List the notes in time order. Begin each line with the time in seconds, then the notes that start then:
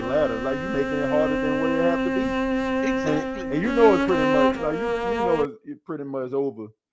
0.00 C4
3.66 C#4
4.09 C4
4.55 A#3